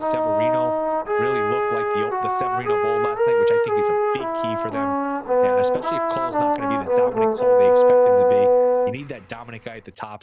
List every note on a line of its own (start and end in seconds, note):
0.00 1.05 D#4
1.06 2.11 G#4
2.11 2.63 F#4
2.65 3.16 G#4
3.16 3.67 A#4
3.67 4.19 G#4
4.19 4.71 E4
4.71 5.24 C#4
5.27 5.79 B3
5.83 6.31 E4
6.31 6.58 D4
6.58 6.84 C#4
6.85 7.11 B3
7.12 7.36 A3
7.36 8.94 B3